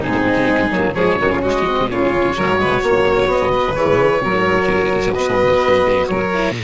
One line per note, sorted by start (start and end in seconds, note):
0.00 0.47 G#2
0.00 0.70 C4
0.00 0.93 D#4
0.00 0.94 G#4
0.47 0.70 G#3
0.70 0.94 F#3
0.70 0.95 A#3
0.94 1.17 F3
0.94 1.18 G#3
0.94 1.17 G#4
0.94 1.40 C#5
1.18 1.30 D#3
1.18 1.64 C#4
1.18 1.31 F#4
1.30 1.41 C#3
1.30 1.41 F4
1.41 1.90 G#3
1.41 1.87 F#4
1.41 1.90 D#5
1.65 1.88 C4
1.89 2.36 C#3
1.89 2.34 C#4
1.89 2.36 F4
1.89 3.29 C#5
2.34 2.57 F#3
2.34 3.73 F#4
2.34 2.59 A#4
2.57 2.81 G#3
2.57 2.81 B4
2.81 3.26 A#3
2.81 3.50 C#5
3.26 3.72 B3
3.26 3.74 D#5
3.51 4.21 B4
3.74 4.22 E3
3.74 4.20 G#4
3.74 5.14 C#5
4.20 5.16 F#3
4.20 6.29 F#4
4.20 5.13 A#4
5.13 6.09 B3
5.13 6.06 B4
5.13 6.07 D#5
6.07 6.52 F#3
6.07 6.52 A#4
6.07 6.52 C#5
6.33 6.52 E4